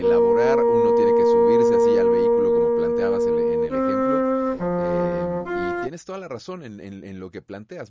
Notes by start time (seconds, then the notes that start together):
0.00 A#3
3.68 C4
4.58 F3
5.44 F4